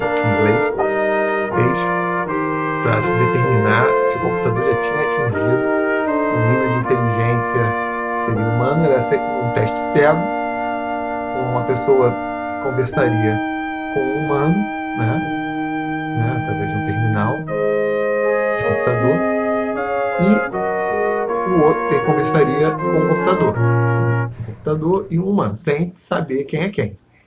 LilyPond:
<<
  \new Staff \with { instrumentName = "trumpet" } { \time 4/4 \tempo 4 = 79 f''4 dis''4 d''4 c''4~ | c''2 d''4 ais'4 | c''4 d''2 f''4~ | f''1~ |
f''4 g''2.~ | g''2. dis''4~ | dis''2 f''4 dis''4 | cis''2 c''4 ais'4 | }
  \new Staff \with { instrumentName = "horn" } { \time 4/4 ais'1 | a'8 ais'8 c''8 a'8 ais'4 g'4 | a'4 ais'2.~ | ais'1~ |
ais'1~ | ais'2. c''4~ | c''8 cis''8 dis''4 cis''8 c''8 ais'4~ | ais'2 a'4 f'4 | }
  \new Staff \with { instrumentName = "trombone" } { \time 4/4 d'4 dis'4 f'4 g'4 | f'2. dis'4~ | dis'4 f'2 d'4~ | d'1~ |
d'4 dis'2.~ | dis'1 | gis'2. fis'4 | f'4 fis'4 c'8 cis'16 dis'16 cis'4 | }
  \new Staff \with { instrumentName = "tuba" } { \time 4/4 ais8 a8 g4 f4 dis4 | f8 g8 a8 f8 ais4 dis'4 | d'8 c'8 ais2.~ | ais1~ |
ais4 dis'2. | dis2. gis4~ | gis8 ais8 c'4 cis'4 fis8 gis8 | ais4 dis4 f4 ais,4 | }
>>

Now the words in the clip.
em inglês, fez para se determinar se o computador já tinha atingido um nível de inteligência seria humano. Era um teste cego. Uma pessoa conversaria com um humano, né? Né? através de um terminal de computador, e o outro conversaria com o computador um computador e um humano, sem saber quem é quem.